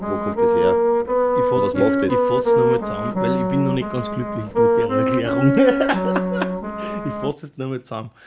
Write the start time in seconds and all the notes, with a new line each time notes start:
0.00 G#3
0.35 A#3
1.06 B3
1.73 C#4
2.07 B3
2.44 A#3
2.80 G#3
3.14 F#3
3.79 G#3
4.54 A#3
4.87 C4
5.23 C#4
5.93 F#3
6.61 G#3